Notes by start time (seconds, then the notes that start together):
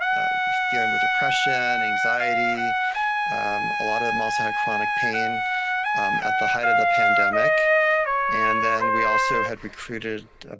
0.00 F#5
2.19 F5
2.56 F#5
2.94 G#5
5.13 F#5
5.84 G#5
6.21 F#5
6.62 F5
7.32 D#5
8.05 C#5
8.79 C5